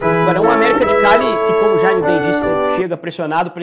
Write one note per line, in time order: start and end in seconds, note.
0.00 0.37 E3
0.00 0.41 E4
0.00 0.37 G#4
0.00 0.41 B4
0.37 0.77 A3
0.37 0.81 C#4
0.37 0.78 E4
0.37 0.81 A4
0.81 1.21 G#3
0.81 2.01 E4
0.81 1.22 B4
0.81 1.20 E5
1.20 2.02 A3
1.20 2.41 A4
1.20 2.01 C#5
2.01 2.82 D4
2.01 2.43 D4
2.01 2.42 F#5
2.41 2.82 B3
2.41 2.82 G4
2.41 2.82 D5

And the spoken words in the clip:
Agora, é um América de Cali que, como o Jaime bem disse, chega pressionado para